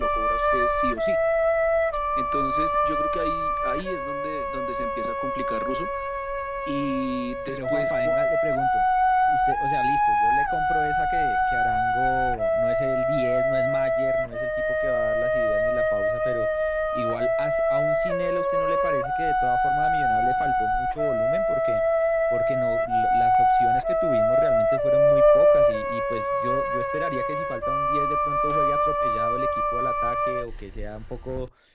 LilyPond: \new Staff \with { instrumentName = "flute" } { \time 4/4 \tempo 4 = 63 d''4 e''4 d''2 | cis''1 | e''4 fis''4 gis''4 fis''4~ | fis''4 e''2 dis''4~ |
dis''2 e''4 cis''4 | fis''2 e''2 | fis''4 e''4 d''4 cis''4~ | cis''4 d''2. | }